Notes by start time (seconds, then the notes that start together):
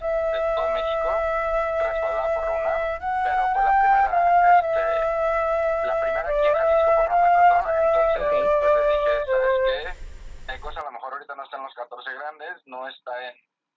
0.00 E5
3.00 F#5
3.53 G5
4.10 F5
4.61 E5
6.26 D5
6.53 E5
7.08 F5
7.64 E5
8.19 D5
9.26 C5